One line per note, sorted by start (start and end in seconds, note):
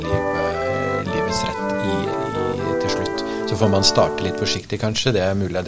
0.00 0.53 B3
0.00 0.51 D4
0.00 1.05 G4
0.00 0.52 D5
0.52 0.78 C4
0.52 1.03 C4
0.52 1.04 E5
0.80 1.02 B3
1.02 1.54 F#3
1.02 1.54 A3
1.02 1.80 A4
1.02 1.29 D5
1.29 1.53 C5
1.53 2.08 G3
1.53 2.04 D4
1.53 2.04 B4
1.80 2.32 G4
2.04 2.31 C#3
2.04 2.30 E4
2.04 2.57 A4
2.30 2.57 D#3
2.30 3.07 B3
2.30 2.57 F#4
2.57 2.83 E3
2.57 3.60 E4
2.57 3.60 G4
2.84 3.10 D3
3.10 3.36 C#3
3.10 4.64 A3
3.36 3.57 A2
3.57 4.59 D3
3.57 4.62 D4
3.57 4.63 F#4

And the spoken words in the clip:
liv, eh, livets rett i, i, til slutt. Så får man starte litt forsiktig, kanskje. Det er mulig at